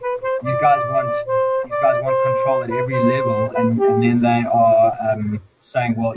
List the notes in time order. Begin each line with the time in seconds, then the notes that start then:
0.00 B4
0.21 C5
0.43 D5
1.25 C5
1.69 D5
2.04 C5
2.68 B4
2.90 C5
3.52 B4
3.75 G4